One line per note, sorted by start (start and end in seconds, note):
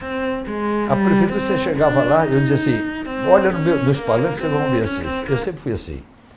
0.01 0.45 C4
0.47 0.90 G#3
0.90 1.29 G3
1.29 1.73 C4
1.78 2.19 D4
2.19 3.05 D#4
3.05 3.49 C4
3.52 3.94 C#4
3.94 4.38 A#3
4.39 4.83 C4
4.84 5.04 C#4
5.04 5.26 C4
5.27 5.46 A#3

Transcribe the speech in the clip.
a prefeitura, você chegava lá, eu dizia assim, olha no meu, nos palanques, vocês vão ver assim. Eu sempre fui assim.